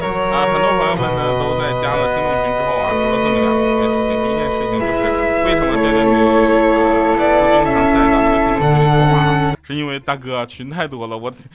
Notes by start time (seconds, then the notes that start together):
0.00 F#3 F#4 A#4 C#5
0.96 B2 B4 D#5
1.92 B3
2.89 A3
4.78 G#3 E4 E5
5.71 A3 A4 C#5
7.16 B3 D5
7.63 C#4 E5
8.59 D3 D4 F#5
9.07 C#4